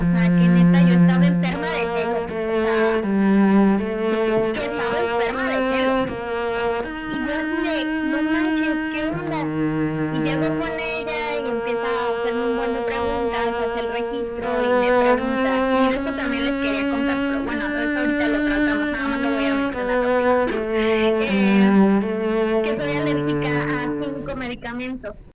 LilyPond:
\new Staff \with { instrumentName = "cello" } { \time 4/4 \tempo 4 = 79 f2 ais4 a4 | g4 a4 ais4 c'4 | ais4 dis'2. | dis2 ais2~ |
ais2. b4 | c'4 cis'2 d'4~ | d'4 cis'4 b4 a4 | g4 a4 d2 | }